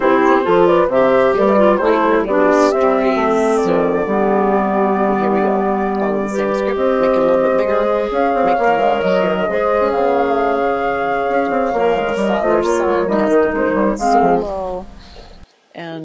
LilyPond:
<<
  \new Staff \with { instrumentName = "flute" } { \time 4/4 \tempo 4 = 133 c''4. d''8 e''4 d''4 | c''4 d''4 e''2 | d''1~ | d''2. dis''4~ |
dis''2 f''2 | dis''2 f''2~ | f''2. dis''4 | cis''4 dis''4 c''4 f''4 | }
  \new Staff \with { instrumentName = "horn" } { \time 4/4 g'4 a'8 b'8 c''4 b'4 | a'4 g'2 a'4~ | a'4 g'2.~ | g'2 b'4 c''4~ |
c''2 cis''2~ | cis''4 c''4 cis''2~ | cis''2.~ cis''8 c''8 | ais'2. gis'4 | }
  \new Staff \with { instrumentName = "clarinet" } { \time 4/4 e'4 f'4 g'4. f'8 | e'4 d'4 c'2~ | c'4 b2.~ | b2 g'2~ |
g'4 gis'2 ais'4~ | ais'4 gis'2.~ | gis'2 ais'4. f'8~ | f'4 dis'2 c'4 | }
  \new Staff \with { instrumentName = "bassoon" } { \time 4/4 c'4 f4 c4 g4 | a4 b4 c'4 a4 | f4 g2.~ | g2. c'4~ |
c'4 gis4 cis'8 c'8 ais8 gis8 | fis4 gis4 cis2~ | cis4 cis'8 c'8 ais8 gis8 g8 a8 | ais8 gis8 g8 dis8 gis8 g8 gis8 f8 | }
>>